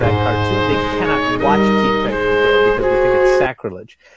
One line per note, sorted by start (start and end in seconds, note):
0.00 0.71 G#2
0.00 2.44 D#4
0.00 1.39 G#4
0.00 1.04 C5
0.71 1.41 G#3
1.04 1.39 C#5
1.39 2.07 G3
1.39 2.08 A#4
1.39 2.09 D#5
2.07 3.47 G#3
2.07 2.78 G#4
2.07 2.81 C5
2.44 2.79 G#4
2.78 3.47 F#4
2.78 3.47 G#4
2.78 3.47 C5